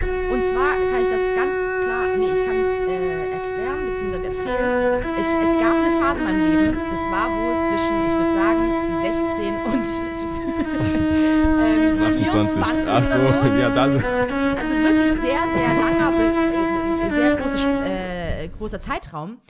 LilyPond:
\new Staff \with { instrumentName = "cello" } { \time 4/4 \tempo 4 = 107 fis'1~ | fis'1 | b4 e'2 dis'4 | e'1~ |
e'2. dis'4~ | dis'2. cis'4~ | cis'4 b8 cis'8 dis'4 e'4~ | e'2~ e'8 d'8 cis'4 | }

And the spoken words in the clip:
und zwar kann ich das ganz klar, nee, ich kann es äh, erklären bzw. erzählen. Ich, es gab eine Phase in meinem Leben, das war wohl zwischen, ich würde sagen, 16 und, ähm, Und 28. 24 Ach so, oder so. ja, da sind- Also wirklich sehr, sehr langer, äh, sehr große, äh, großer Zeitraum.